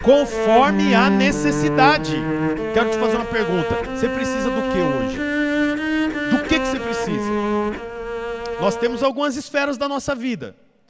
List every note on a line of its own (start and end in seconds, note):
0.01 0.31 A#3
0.31 0.63 A3
0.65 1.29 G3
1.31 1.95 D3
1.95 2.57 D#3
2.57 3.20 A3
3.20 3.84 A#3
3.85 5.14 C4
5.16 5.77 D4
5.77 6.09 D#4
6.13 6.45 D4
6.47 6.77 C4
6.77 7.07 A#3
7.07 7.72 G#3
7.76 9.04 A#3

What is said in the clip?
Conforme a necessidade. Quero te fazer uma pergunta. Você precisa do que hoje? Do que, que você precisa? Nós temos algumas esferas da nossa vida.